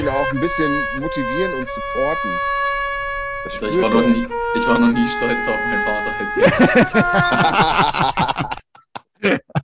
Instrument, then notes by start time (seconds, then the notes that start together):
oboe
0.00 C5
0.34 C#5
1.00 C5
1.65 C#5
3.61 C5
4.29 A#4
4.93 G#4
6.57 F#4
6.91 F4